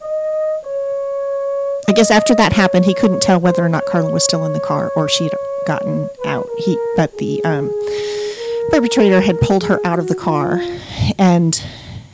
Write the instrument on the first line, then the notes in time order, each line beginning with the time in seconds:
horn
0.00 D#5
0.63 C#5
1.84 D#5
2.47 C#5
3.41 C5
3.70 C#5
6.17 B4
6.48 A#4
7.13 G#4
8.36 A#4
9.58 G#4
9.90 F#4
10.21 F4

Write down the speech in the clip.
I guess after that happened, he couldn't tell whether or not Carla was still in the car or she'd gotten out. He, but the um, perpetrator had pulled her out of the car, and